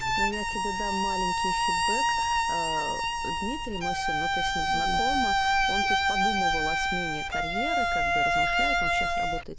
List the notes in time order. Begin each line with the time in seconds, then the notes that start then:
0.00 A5
0.32 A#5
3.80 G5
7.31 F5